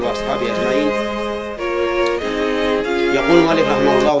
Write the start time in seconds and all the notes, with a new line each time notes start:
0.00 G#3 G#4 C5 D#5
1.57 A#3 F4 A#4 C#5
2.17 C4 D#4 G#4 D#5
2.84 C#4 F4 F5
3.16 G4 A#4
3.47 G#3 G#4 C5 D#5
3.77 F#4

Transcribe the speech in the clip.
وأصحابه أجمعين. يقول المؤلف رحمه الله